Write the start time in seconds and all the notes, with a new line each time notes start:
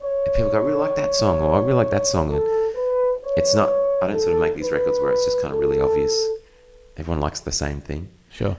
0.00 C#5
2.29 A4
2.74 B4
3.22 C#5
4.11 A4
4.60 B4
5.50 A4